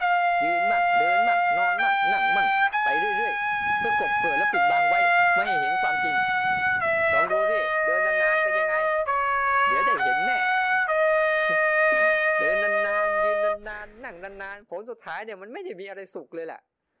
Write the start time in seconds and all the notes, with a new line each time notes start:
0.00 F5
1.78 G5
2.71 G#5
4.53 F5
5.45 F#5
6.80 E5
7.29 D#5
9.05 C#5
9.98 F#5
10.87 D#5